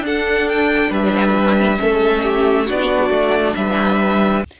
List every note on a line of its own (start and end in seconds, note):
0.00 0.88 D4
0.00 1.78 D4
0.00 0.90 A4
0.00 0.48 F#5
0.48 0.92 G5
0.90 1.78 G3
0.90 1.78 B4
0.90 2.69 E5
1.78 2.69 A3
1.78 2.66 C#4
1.78 2.23 A4
2.23 2.65 G4
2.65 3.09 B3
2.65 4.43 D4
2.65 3.54 F#4
2.65 3.54 D5
3.09 3.53 A3
3.54 4.44 G3
3.54 4.44 B4
3.54 4.42 E5